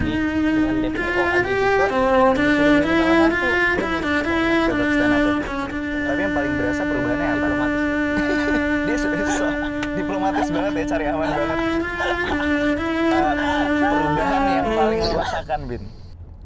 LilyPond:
\new Staff \with { instrumentName = "cello" } { \time 4/4 \tempo 4 = 127 dis'2 f'4 g'4 | c'4 d'4 e'4 f'4 | e'8 d'8 e'4 d'4. cis'8 | d'1~ |
d'1~ | d'1 | e'4 f'4 d'4 e'4 | d'2 cis'4 a4 | }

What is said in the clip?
di dengan DPO ada juga kalau disuruh milih salah satu gue tetap stand up Tetap stand up ya. tetap stand up Tapi yang paling berasa perubahannya apa? diplomatis banget gitu Dia so, so- diplomatis banget ya, cari aman banget. Eh, perubahan yang paling lo rasakan, Bin.